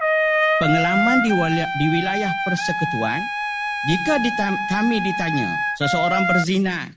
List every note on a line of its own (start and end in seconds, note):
0.00 0.62 D#5
0.62 1.27 F5
1.28 2.57 G5
2.57 5.79 G#5
5.80 6.44 F5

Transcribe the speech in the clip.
pengalaman di wilayah, di wilayah persekutuan, jika kami ditanya seseorang berzina,